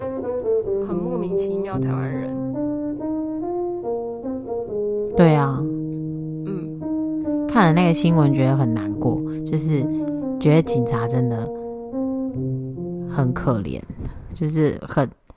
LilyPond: \new Staff \with { instrumentName = "tuba" } { \time 4/4 \tempo 4 = 141 c'8 b8 a8 g8 f4 g4 | c4 c'4 d'4 dis'4 | f'4 ais4 c'8 ais8 gis4 | ais4 dis2. |
dis'4 d'2 dis'4~ | dis'4 dis2 dis'8 d'8 | c'4 ais2. | c'4 c4 f2 | }